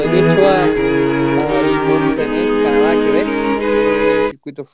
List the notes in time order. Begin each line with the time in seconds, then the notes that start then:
0.00 E3 B3 G#4
0.39 D#3 C#4
0.56 D#4
0.75 C#3 E4 A#4
1.46 D#3 D#4 G4
1.80 C#4
2.16 G#3 B3 D#4 G#4
3.24 C#4 A#4
3.58 D#4 G#4 B4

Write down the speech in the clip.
derecho a, al Mont Canadá, Quebec, que es uno de mis circuitos